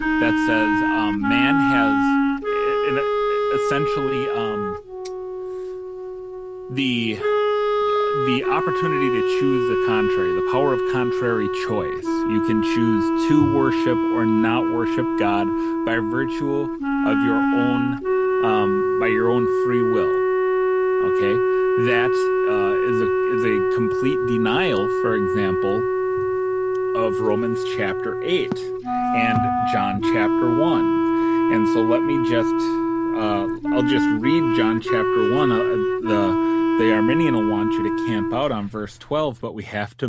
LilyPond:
\new Staff \with { instrumentName = "clarinet" } { \time 4/4 \tempo 4 = 50 dis'4 cis'4 gis'2 | fis'2 gis'4 fis'4~ | fis'2 e'2~ | e'2 cis'4 fis'4~ |
fis'1~ | fis'1 | b4 e'2. | d'8 e'8 fis'4 e'2 | }